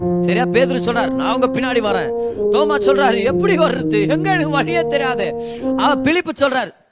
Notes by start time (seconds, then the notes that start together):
0.00 F3
0.92 C4
1.87 A#3
2.37 G#3
2.81 G3
3.28 F3
3.75 D#3
4.66 A#3
5.62 C4